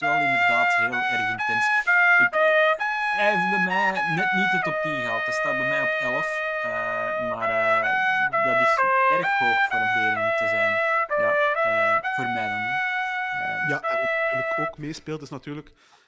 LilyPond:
\new Staff \with { instrumentName = "trumpet" } { \time 4/4 \tempo 4 = 130 f''2 fis''4 gis''4 | f''4 dis''4 gis''2 | ais''8 gis''8 fis''4 dis''2~ | dis''1 |
e''4 fis''4 e''4 c''4 | g''4 fis''4 e''2 | d''4 e''4 fis''2~ | fis''2 e''2 | }